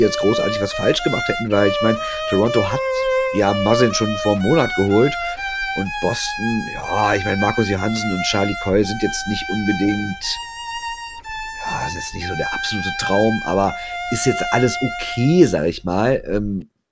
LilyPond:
\new Staff \with { instrumentName = "violin" } { \time 4/4 \tempo 4 = 123 d''4. dis''8 f''4 d''4 | dis''4 d''8 c''4. d''4 | dis''4 fis''4 f''4 g''4 | gis''2 g''2 |
f''2 g''2~ | g''4 ais''2 a''4~ | a''4 g''2. | f''1 | }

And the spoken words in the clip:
jetzt großartig was falsch gemacht hätten, weil ich meine, Toronto hat ja Muzzin schon vor einem Monat geholt und Boston, ja, ich meine, Markus Johansen und Charlie Coy sind jetzt nicht unbedingt, ja, ist jetzt nicht so der absolute Traum, aber ist jetzt alles okay, sag ich mal. Ähm,